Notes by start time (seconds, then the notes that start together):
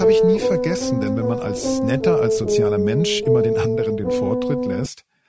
0.00 A3
0.41 B3
0.80 C4
1.20 B3
1.63 C4
2.00 A3
2.44 G#3
3.22 A3
4.04 B3